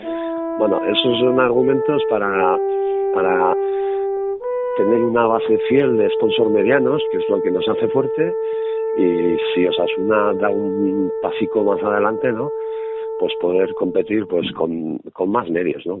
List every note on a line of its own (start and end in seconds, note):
0.02 1.50 E4
1.53 2.23 A4
2.23 4.40 G4
4.40 5.14 B4
5.20 14.81 A4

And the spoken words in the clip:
Bueno, esos son argumentos para para tener una base fiel de sponsor medianos, que es lo que nos hace fuerte, y si Osasuna da un pasico más adelante, ¿no? Pues poder competir pues con, con más medios, ¿no?